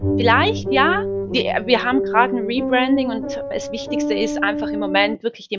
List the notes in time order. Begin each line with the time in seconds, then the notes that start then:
0.00 G2
0.64 G3
1.29 F#3
1.90 G3
2.57 C4
3.22 C#4
3.87 D4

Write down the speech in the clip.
Vielleicht, ja die, wir haben gerade ein Rebranding und das Wichtigste ist einfach im Moment wirklich die